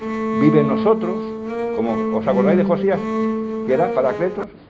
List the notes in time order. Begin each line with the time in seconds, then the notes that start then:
0.00 A3
1.48 A#3
1.87 A3
2.25 G3
2.96 A3
3.71 A#3
4.03 G#3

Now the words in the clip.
Vive en nosotros, como os acordáis de Josías, que era Paracletos,